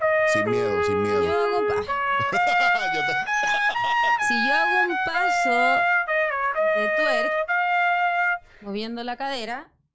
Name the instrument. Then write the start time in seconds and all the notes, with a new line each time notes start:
trumpet
0.00 D#5
0.46 G#4
1.87 C#5
2.32 F5
2.78 F#5
3.26 G#5
3.74 A#5
4.18 G#5
4.89 F#5
5.13 F5
6.07 D#5
6.30 C#5
6.54 D#5
7.47 F5